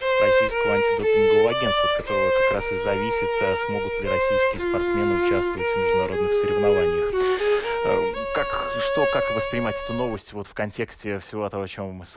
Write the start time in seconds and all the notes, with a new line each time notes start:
0.00 C5
0.49 A#4
1.02 A4
1.49 D5
2.06 C5
2.58 A#4
4.04 C5
4.58 F4
5.57 A#4
6.11 G#4
7.12 F#4
7.38 G#4
7.62 A#4
8.13 C#5